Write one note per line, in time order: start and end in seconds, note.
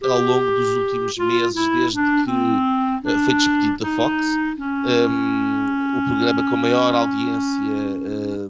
0.01 1.15 G4
1.16 1.53 F4
1.53 1.91 E4
1.93 2.25 D4
2.25 3.01 C4
3.01 3.77 D4
3.80 4.56 D#4
4.56 8.36 C#4